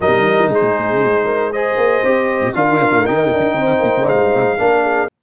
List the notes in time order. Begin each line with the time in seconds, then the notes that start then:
0.00 G3 D#4 A#4 D#5
0.48 G#3 G#4 C5
1.25 A#4
1.52 G#4 C5 D#5
1.76 A#3
2.03 C4 G4
2.53 D4 F4 A#4 F5
3.04 D#4 G5
3.33 D4
3.54 C4 C5
3.79 A#3
4.06 G#3 F5
4.58 A#3 D4 A#4
4.83 G#4